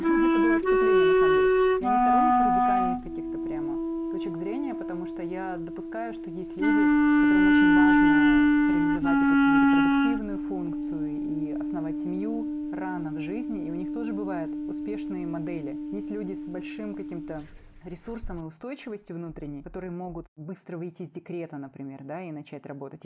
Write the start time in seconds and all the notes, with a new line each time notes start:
0.00 E4
0.62 F#4
1.80 B3
2.99 E4
6.59 D4
9.01 C#4
10.18 D4